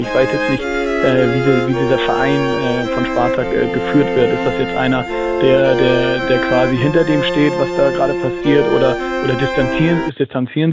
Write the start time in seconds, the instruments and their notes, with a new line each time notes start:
0.00 bassoon G#3, viola D#4, violin C5 G#5
0.56 bassoon C#4, viola F4, violin G#4 F5
0.86 violin E5
1.17 violin F5
1.44 bassoon C4
1.68 bassoon A#3, violin C#5 G5
2.81 bassoon C4, viola E4, violin C5
3.38 bassoon F3, viola C4, violin A4 F5
5.06 bassoon A3, viola F4, violin C5
5.62 bassoon A#3, violin D5 G5
6.16 bassoon C4, viola E4, violin C5
6.74 bassoon F3, viola F4, violin A5
8.42 bassoon A#3, violin D5 G5
8.97 bassoon C4, violin C5
9.55 bassoon C3, viola E4
9.83 violin A#4